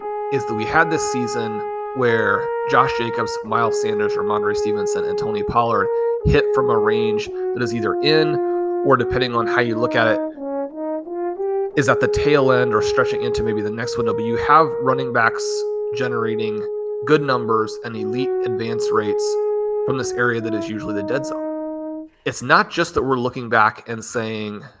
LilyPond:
\new Staff \with { instrumentName = "horn" } { \time 4/4 \tempo 4 = 87 gis'2. ais'4~ | ais'4 gis'2. | ais'4 gis'4. fis'8 f'4~ | f'4 fis'8 f'8 dis'4 cis'8 dis'8 |
f'8 g'8 gis'2. | ais'2 gis'2~ | gis'2 fis'4 gis'4~ | gis'4 fis'8 e'8 dis'2 | }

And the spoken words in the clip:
is that we had this season where Josh Jacobs, Miles Sanders, or Rhamondre Stevenson, and Tony Pollard hit from a range that is either in or, depending on how you look at it, is at the tail end or stretching into maybe the next window. But you have running backs generating good numbers and elite advance rates from this area that is usually the dead zone. It's not just that we're looking back and saying,